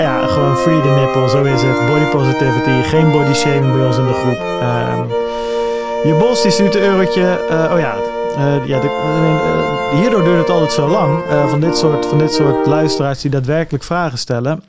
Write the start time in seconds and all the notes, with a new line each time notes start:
0.00 C4 D#4 C5 D#5
0.37 F4
0.77 G4
1.43 D4 F4 A#4 F5
2.18 D#4 G5
2.90 A#3 D4 F5
3.61 C4 D#4 D#5
4.01 G4
4.36 F3 F4 A4
5.06 A#3 A#4 D5
8.69 A3 C5 F5
10.15 A#3 D5
10.51 A#4
10.83 F3 C5
11.23 A4
11.38 D#4
11.59 A#2 D4 F4 A#4
12.30 D#3 D#4 G4